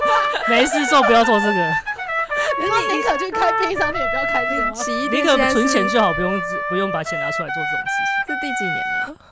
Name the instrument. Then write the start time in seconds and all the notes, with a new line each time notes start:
trumpet
0.00 D5
0.41 E5
0.61 F#5
0.72 G5
0.80 F#5
1.01 D5
1.22 A5
1.85 G#5
1.97 F#5
2.07 E5
2.29 D5
2.48 C#5
3.32 A4
3.75 D5
3.93 E5
4.79 D5
7.04 E5
7.47 F#5
7.85 G5
8.27 F#5